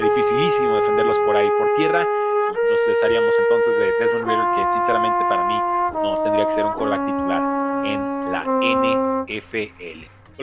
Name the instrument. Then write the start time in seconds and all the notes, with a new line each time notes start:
trombone
0.00 G#4
2.54 A#4
4.25 F4
5.93 D#4
6.78 C#4
8.42 C4